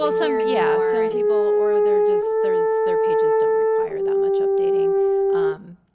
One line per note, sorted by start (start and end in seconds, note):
0.00 1.11 A4
1.11 2.22 G#4
2.22 3.88 A4
3.89 5.56 G4